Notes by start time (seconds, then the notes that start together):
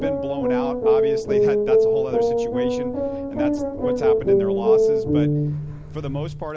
0.00 C#4
0.41 B3
0.81 A3
1.27 G#3
1.66 A3
2.12 A#3
2.52 B3
2.93 C#4
3.36 D4
3.56 C#4
3.81 B3
4.00 A3
4.25 G3
4.63 A3
5.06 D3